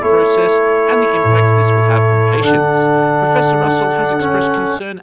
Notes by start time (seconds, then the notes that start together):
0.00 A3 E4 A4 C#5
1.24 A2
2.41 D3 D4 F#5
3.60 D4
4.20 C#4